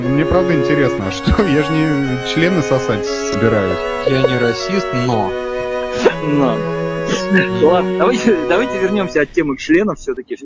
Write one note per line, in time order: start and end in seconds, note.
0.00 1.03 C#3
0.00 1.02 F4
0.00 1.02 G#4
0.00 1.00 C#5
1.00 2.05 C#4
1.00 2.03 C#5
1.00 3.04 F#5
1.07 2.03 A#3
2.03 3.04 C4
2.03 4.07 G#4
2.03 3.06 D#5
3.04 3.55 C#4
3.04 5.07 C#5
3.04 4.07 E5
3.57 4.07 B3
4.07 5.09 A#3
4.07 6.11 F#4
4.07 4.58 F#5
4.58 5.09 E5
5.07 6.09 B3
5.07 7.11 B4
5.07 6.10 D#5
6.09 7.11 E3
6.09 7.13 G#4
6.09 8.13 C#5
7.13 8.14 F#3
7.13 9.17 F#4
7.13 8.12 A#4
8.12 9.16 B2
8.12 9.14 B4
8.12 9.16 D#5